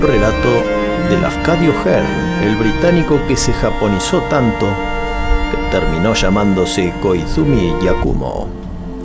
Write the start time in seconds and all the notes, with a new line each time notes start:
0.00 C4 D#4 C5 G5
0.33 A#3
0.64 G#3 F5
0.94 F3
1.23 A#3 D4 A#4
1.59 G#3
1.87 G3 D#4 G5
2.19 F3
2.48 D#3
3.11 A#3 D4 F5
7.43 F4 A#4